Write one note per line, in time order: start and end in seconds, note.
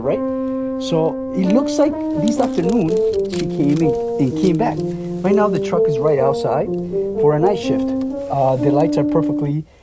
0.03 1.44 C4
1.44 1.91 D4
1.91 2.15 D#4
2.15 2.36 D4
2.36 2.60 C4
2.61 2.85 A#3
2.88 3.11 A3
3.11 3.31 G3
3.31 3.79 F3
3.81 4.28 A#3
4.28 4.76 D#3
4.76 5.24 F3
5.26 5.72 G3
5.72 6.17 A3
6.17 6.65 A#3
6.65 6.89 F3
6.91 7.15 G3
7.15 7.38 A3
7.40 7.63 A#3
7.63 8.10 C4
8.10 8.57 C#4
8.57 9.51 D4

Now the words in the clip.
right? So it looks like this afternoon she came in and came back. Right now the truck is right outside for a night shift. Uh, the lights are perfectly